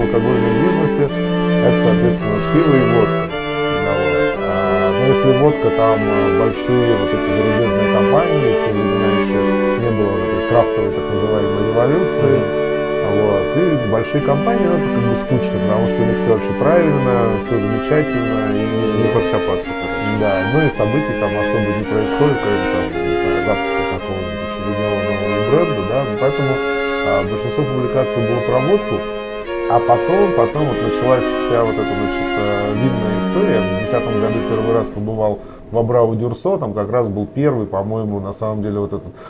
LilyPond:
<<
  \new Staff \with { instrumentName = "violin" } { \time 4/4 \tempo 4 = 55 a'4 d''4 e''4 f''4 | e''8 d''8 e''4 d''2 | cis''8 b'8 cis''4 d''2~ | d''2. b'4 |
e''4 dis''4 f''8 g''8 gis''4 | fis''4 f''4 dis''2 | f''4 dis''2 cis''4 | dis''4 f''4 dis''2 | }
  \new Staff \with { instrumentName = "violin" } { \time 4/4 e'4 a'4 cis''4 d''8 c''8 | b'4 a'8 g'8 fis'4 b'8 a'8 | g'8 fis'8 e'4 fis'2~ | fis'4 g'4 a'4 g'4~ |
g'4 a'4 ais'4 c''4 | ais'4 gis'8 ais'8 c''2 | cis''4 c''2 ais'4 | gis'8 fis'8 f'4 ais'4 gis'8 fis'8 | }
  \new Staff \with { instrumentName = "viola" } { \time 4/4 cis'4 d'4 g'4 a'4 | g'4 cis'4 d'4 g'4 | d'4 a2.~ | a4 b4 a8 d'4. |
c'2 cis'4 dis'4 | cis'8 dis'8 f'8 g'8 gis'2~ | gis'2. f'4 | dis'4 cis'2 c'4 | }
  \new Staff \with { instrumentName = "cello" } { \time 4/4 g4 f4 e4 d4 | g4 a4 b8 a8 g8 a8 | g4 a4 d2~ | d4 g4 fis4 g4 |
c'2 ais4 gis4 | ais8 c'8 cis'4 gis2 | cis'4 gis2 ais4 | c'4 cis'4 fis4 gis4 | }
>>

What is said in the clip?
алкогольном бизнесе это, соответственно, с пива и водка. Да, вот. А, но если водка, там э, большие вот эти зарубежные компании, в те времена еще не было вот этой крафтовой так называемой революции, uh-huh вот. И большие компании, это как бы скучно, потому что у них все вообще правильно, все замечательно. И, не подкопаться, короче. Да, ну и событий там особо не происходит, кроме там, не знаю, запуска какого-нибудь очередного нового бренда, да. Поэтому а, большинство публикаций было про водку, а потом, потом вот началась вся вот эта, значит, э, винная история. В 2010 году первый раз побывал в Абрау Дюрсо, там как раз был первый, по-моему, на самом деле вот этот